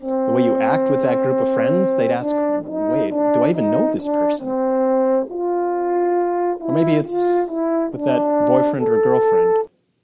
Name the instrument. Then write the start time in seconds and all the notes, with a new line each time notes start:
horn
0.00 C4
2.19 D4
2.66 D#4
3.10 D4
3.53 D#4
3.98 D4
4.39 C4
5.29 F4
6.59 E4
7.04 F4
7.47 E4
7.92 D4
8.78 A4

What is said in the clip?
the way you act with that group of friends, they'd ask, wait, do I even know this person? Or maybe it's with that boyfriend or girlfriend